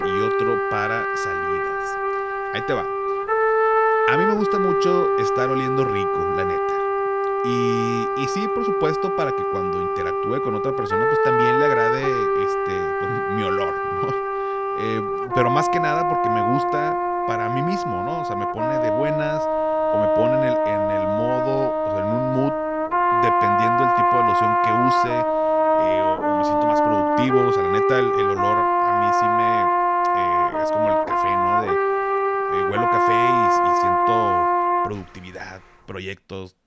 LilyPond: \new Staff \with { instrumentName = "trombone" } { \time 4/4 \tempo 4 = 55 g'2. a'4 | g'1~ | g'2 a'4 g'4~ | g'2 f'2~ |
f'4 dis'2.~ | dis'4 f'2 dis'4 | d'4 g'4 f'2 | dis'8 f'8 g'4 f'2 | }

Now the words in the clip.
y otro para salidas. Ahí te va. A mí me gusta mucho estar oliendo rico, la neta. Y, y, sí, por supuesto, para que cuando interactúe con otra persona, pues también le agrade este, pues, mi olor, ¿no? Eh, pero más que nada porque me gusta para mí mismo, ¿no? O sea, me pone de buenas o me pone en el, en el modo, o sea, en un mood, dependiendo del tipo de loción que use, eh, o, me siento más productivo. O sea, la neta, el, olor a mí sí me... Eh, es como el café, ¿no? De huelo café y, siento productividad, proyectos,